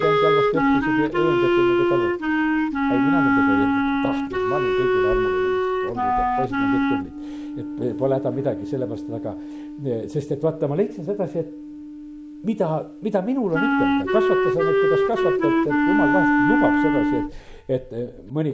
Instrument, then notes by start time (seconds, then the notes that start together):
clarinet
0.00 G#4
0.54 C#4
0.81 D#4
1.12 F4
2.19 D#4
2.71 C#4
4.30 F#4
5.94 B3
6.49 C#4
7.02 D4
13.52 C#4
14.04 F#4
14.57 G4
15.13 F#4
15.39 E4
15.67 D4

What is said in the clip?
käinud ja halvasti õppisid ja õiendati nende kallal. ei, mina nendega õiendada tahtnud, ma olin kõigile armuline, mõtlesin, et olgu, tead, poisid on kõik tublid. et pole häda midagi, sellepärast, aga, sest et vaata, ma leidsin sedasi, et mida, mida minul on ütelda, kasvata sa neid, kuidas kasvatad, et jumal vahest lubab sedasi, et, et mõni